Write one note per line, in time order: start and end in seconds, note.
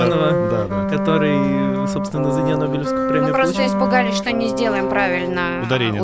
0.00 0.66 F3
0.68 2.10 G3
2.12 2.82 C3
2.82 3.53 C4
3.53 4.24 G3
4.24 5.65 C3